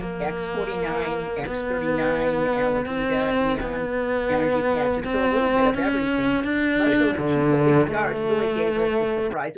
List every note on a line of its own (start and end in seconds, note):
0.00 1.43 A#3
1.46 2.85 B3
2.85 3.56 C4
3.60 5.03 B3
5.04 5.74 C4
5.74 6.44 C#4
6.44 7.15 D4
7.17 7.87 D3
7.87 9.30 A3